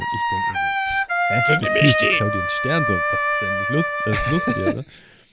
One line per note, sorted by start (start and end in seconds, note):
0.00 0.53 A#5
0.53 1.06 G5
1.08 1.61 F5
1.62 2.11 D#5
2.11 4.77 D5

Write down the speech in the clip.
Und ich denke mir so, pff, hä? Dann Du nehm ich klau dir einen Stern, so, was ist denn nicht los, was ist los mit dir? So?